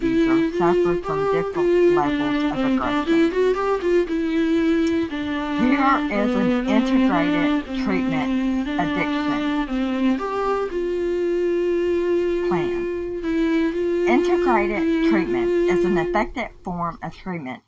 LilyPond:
\new Staff \with { instrumentName = "viola" } { \time 4/4 \tempo 4 = 118 e'4 f'4 g'4 f'4 | d'4 c'8 d'8 e'8 fis'8 g'8 f'8 | e'2 d'2 | b4 c'4 d'4 c'4~ |
c'4 d'2 c'4 | g'4 f'2.~ | f'2 e'4 f'4~ | f'4 e'4 f'2 | }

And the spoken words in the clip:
users suffered from different levels of aggression. Here is an integrated treatment addiction plan. Integrated treatment is an effective form of treatment